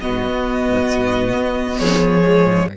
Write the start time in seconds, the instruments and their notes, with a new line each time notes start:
0.00 cello B3, viola B3, violin F#4 D#5
1.79 cello F3, violin G#4 C#5
2.23 viola G#3